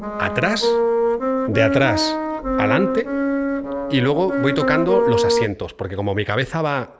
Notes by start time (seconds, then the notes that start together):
0.00 G#3
0.60 A#3
1.18 C4
1.52 C#4
1.82 D#4
2.43 C4
3.03 C#4
3.62 C#3
4.27 C#4
4.58 C4
4.87 A#3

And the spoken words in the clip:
atrás, de atrás adelante, y luego voy tocando los asientos, porque como mi cabeza va.